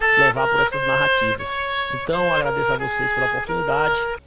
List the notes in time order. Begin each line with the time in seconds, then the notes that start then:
0.00 A4
0.35 A#4
0.71 C5
1.38 C#5
2.12 C5
2.44 A#4
2.78 G#4
3.47 A#4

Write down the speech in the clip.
levar por essas narrativas. Então, agradeço a vocês pela oportunidade.